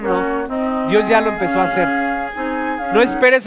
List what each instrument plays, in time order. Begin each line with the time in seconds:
0.00 bassoon A#3, clarinet C#4, oboe F#4, flute C#5
0.46 clarinet C4, bassoon C4, oboe D#4, flute D#5
0.94 bassoon G#3, oboe G#4
1.37 clarinet C#4, bassoon C#4, flute F5
2.34 bassoon C4, clarinet D#4, flute G#5
2.77 bassoon C#4, clarinet C#4, flute F5
3.02 clarinet D#4, flute F#5